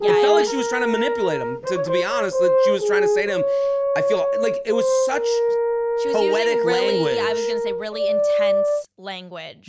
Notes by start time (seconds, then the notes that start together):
0.01 G#4
0.46 A#4
1.63 C5
1.74 C#5
1.86 C5
2.07 C#5
2.31 C5
2.78 G#4
3.26 C#5
4.67 C5
5.11 A#4
7.91 D5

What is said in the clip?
Yeah, it felt like she was trying to manipulate him. To, to be honest, that she was trying to say to him, I feel like it was such she was poetic really, language. Yeah, I was gonna say really intense language.